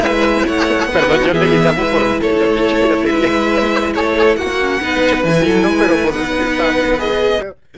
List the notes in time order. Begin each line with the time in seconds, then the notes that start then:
0.00 G#3 E4 B4 E5
0.46 A3 C#5 F#5
0.85 B3
0.91 D#4 B4
1.10 F#4
1.31 E3 B3 G#4 E5
1.76 G#3 E4 B4
2.20 A3 A4 C#5
3.06 G#3 B4 E5
3.94 A3 A4 C#5
4.36 A#3 F#4 F#5
4.60 C#4
4.81 B3 D#4 B4
5.23 E3 E4 G#5
5.44 F#3 A4
5.66 G#3 B4
5.90 A3
6.07 B3 F#5
6.14 D#4
6.97 G#4 D#5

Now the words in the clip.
Perdón, yo le guisamo por la pinche piratería. pinche fusil, ¿no? Pero pues es que estaba muy gracioso ese pedo.